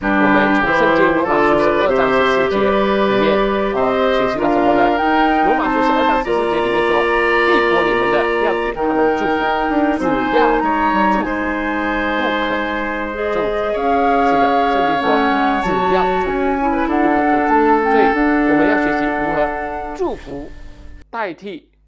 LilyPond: <<
  \new Staff \with { instrumentName = "flute" } { \time 4/4 \tempo 4 = 96 b'4 c''4 d''4 e''4 | d''2 dis''4 f''4 | g''4 a''4 ais''2~ | ais''2 g''2 |
gis''4 ais''4 gis''2~ | gis''4 dis''4 f''2 | fis''4 a''4 gis''4 fis''4 | a''8 g''8 fis''2. | }
  \new Staff \with { instrumentName = "oboe" } { \time 4/4 g'2 a'8 b'8 c''4 | b'2 c''4 ais'4~ | ais'4 c''4 d''2~ | d''2 ais'2 |
c''4 cis''4 c''2~ | c''2 cis''2~ | cis''2~ cis''8. b'16 a'4~ | a'1 | }
  \new Staff \with { instrumentName = "clarinet" } { \time 4/4 d'4 e'4 f'4 g'4~ | g'2. f'4 | dis'2 f'2~ | f'2 dis'2~ |
dis'1~ | dis'4 gis'2. | cis'4 fis'4. e'4 d'8~ | d'8 cis'8 d'2. | }
  \new Staff \with { instrumentName = "bassoon" } { \time 4/4 g4 e4 d4 c4 | g2 c'4 d'4 | dis'4 c'4 ais2~ | ais2 dis4 dis'8 d'8 |
c'8 ais8 gis8 g8 gis2~ | gis2 cis'2 | a8 gis8 fis4 cis'4 d'4 | a4 d'2. | }
>>